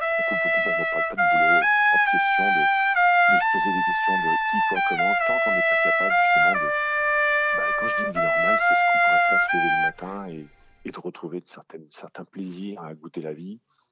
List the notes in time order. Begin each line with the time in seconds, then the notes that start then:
0.00 E5
1.17 F5
1.61 G#5
2.06 G5
2.95 F5
3.40 A5
4.75 G5
4.98 F5
5.20 E5
6.10 F5
6.54 D5
8.15 E5
8.59 F5
9.48 G5